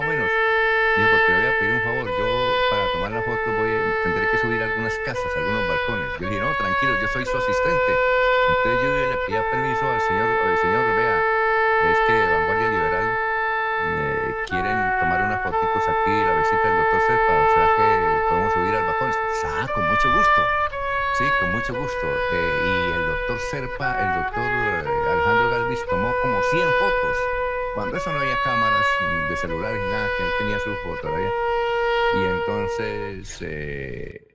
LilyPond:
\new Staff \with { instrumentName = "oboe" } { \time 4/4 \tempo 4 = 58 a'2 b'4 a'4~ | a'4 b'4 cis''4 b'4~ | b'4 a'2.~ | a'2 fis'4 a'4~ |
a'2. d''4 | cis''4 b'2 fis'8 gis'8 | ais'4 b'2 cis''4~ | cis''8 b'4. ais'2 | }